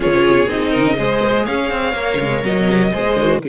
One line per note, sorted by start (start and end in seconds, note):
0.00 0.47 C#4
0.00 0.48 F4
0.00 0.70 G#4
0.00 0.48 C#5
0.47 0.96 C4
0.47 0.97 D#4
0.47 1.46 D#5
0.70 0.94 A#4
0.98 1.47 G#3
0.98 1.96 G#4
0.98 1.45 C5
1.45 1.71 C#4
1.45 2.91 C#5
1.45 2.43 F5
1.71 1.93 C4
1.93 2.17 A#3
1.93 2.93 A#4
2.19 2.43 G#3
2.43 2.92 F#3
2.43 3.39 D#5
2.91 3.39 G#3
2.91 3.17 G#4
2.91 3.39 C5
3.20 3.39 F#4